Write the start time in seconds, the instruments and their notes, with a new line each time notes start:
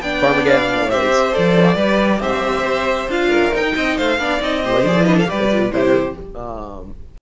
0.00 cello B3, viola D4, violin D5 G5
0.46 violin F5
0.90 cello C4, viola G4, violin C5 E5
1.32 cello F3, viola A4, violin D5
1.74 cello G3, viola G4, violin B4
2.19 cello C4, violin C5 E5
3.07 cello D4, viola F4, violin F5
3.29 violin A#4
3.51 viola D#4, cello D#4, violin G5
3.75 cello C4, violin D#5
3.97 cello A3, violin C5 F5
4.18 cello B3, viola D4, violin D5
4.40 cello C4, viola D#4, violin D#5
4.64 viola G4, violin C5
4.83 cello F3, viola G#4, violin D5
5.05 viola D4, violin B4 D#5
5.17 violin A4 F5
5.26 cello G3, viola G4, violin B4 D5
5.52 viola F4
5.69 cello C3, viola E4, violin G4 C5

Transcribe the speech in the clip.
Farmageddon was rough. Um, you know, lately it's been better. Um,